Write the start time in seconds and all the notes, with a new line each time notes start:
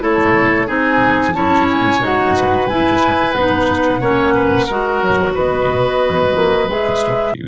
0.00 A3 E4 A4 C#5
0.66 C4 D#4 G#4 G#5
1.33 C#4 E4 C#5 A5
1.70 G#5
2.01 D#4 F#4 F#5
2.35 B4
2.67 E4 G#5
3.32 B3 D#4 F#5
4.00 A#3 C#4 C#5
4.34 B4
4.66 G#3 F#4 A#4
5.02 F#3
5.33 B3 B4 D#5
6.35 A#3
6.67 G#3 G#4 E5